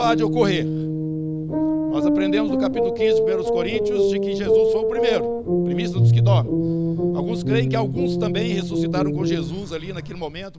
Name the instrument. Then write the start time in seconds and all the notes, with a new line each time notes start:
tuba
0.00 D#3
1.51 D#4
1.98 D4
2.48 C4
2.75 A#3
2.98 A3
3.44 A#3
3.71 G#3
3.93 G3
4.45 A3
4.94 A#3
5.47 F3
5.95 A#2
6.47 E3
6.97 F3
7.44 C3
7.95 F3
8.69 E3
8.93 D3
9.18 E3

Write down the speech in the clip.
há de ocorrer? Nós aprendemos no capítulo 15 de 1 Coríntios de que Jesus foi o primeiro, primícia dos que dormem. Alguns creem que alguns também ressuscitaram com Jesus ali naquele momento,